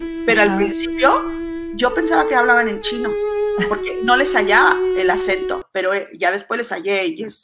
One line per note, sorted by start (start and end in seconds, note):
0.00 1.87 E4
1.88 2.81 A4
2.81 3.75 G#4
3.75 5.62 F#4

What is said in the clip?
pero al principio yo pensaba que hablaban en chino, porque no les hallaba el acento, pero eh, ya después les hallé y,